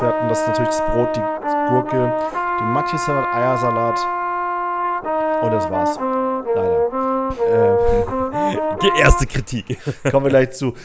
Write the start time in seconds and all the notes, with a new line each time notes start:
0.00 D#4
1.41 D4
1.85 D#4
2.33 F4
5.04 D#4
5.72 D4
5.98 C4
6.43 A#3
6.89 C4
7.36 A#3
8.09 C4
8.31 D4
8.54 D#4
8.78 F4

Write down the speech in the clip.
Wir hatten das natürlich das Brot, die Gurke, den Matjes-Salat, Eiersalat und das war's. Leider. Äh, Die erste Kritik. kommen wir gleich zu.